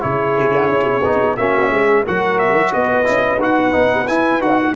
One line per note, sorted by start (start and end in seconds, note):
0.00 0.69 C#3
0.00 1.01 E4
0.00 1.36 G#4
0.00 1.36 C#5
0.69 1.02 C#4
1.03 1.36 B3
1.03 1.37 D#4
1.36 1.70 A#3
1.36 2.05 C#4
1.36 1.72 F#4
1.36 2.04 E5
1.70 2.03 G#3
1.70 2.03 G#4
2.03 2.73 F#3
2.03 3.04 F#4
2.03 2.70 A#4
2.03 2.38 F#5
2.38 2.72 E5
2.72 3.07 B3
2.72 4.74 B4
2.72 3.40 D#5
3.04 3.38 C#4
3.04 3.38 E4
3.38 3.71 D#4
3.38 3.71 F#4
3.38 4.07 F#5
3.71 4.08 B3
3.71 4.05 D#4
4.07 4.40 E4
4.07 4.41 G#5
4.40 4.74 D#4
4.40 4.74 F#4
4.40 4.74 F#5